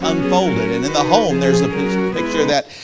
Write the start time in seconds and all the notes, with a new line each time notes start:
0.00 F#3 A#3 C#4 F#4
0.18 B3 G#4
0.39 C#4 F#4 A#4
0.84 D#3 D#4 B4
1.27 F3 C#4 G#4
1.70 F#3 A#4
1.92 F#4
2.10 G#3 B3 E4 B4
2.37 D#4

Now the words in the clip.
unfolded. And in the home, there's a p- picture that